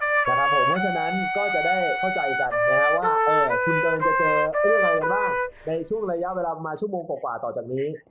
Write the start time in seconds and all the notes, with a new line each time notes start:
0.00 D5
0.25 C#5
0.75 F#5
2.50 D5
3.02 A4
3.49 B4
4.00 C5
4.53 D5
5.01 B4